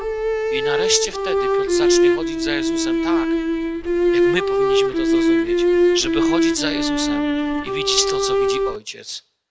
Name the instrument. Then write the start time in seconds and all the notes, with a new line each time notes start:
viola
0.00 A4
1.13 G4
1.67 F4
2.18 E4
3.84 F4
4.36 G4
4.93 E4
5.45 F4
6.03 E4
6.57 D4
7.65 G4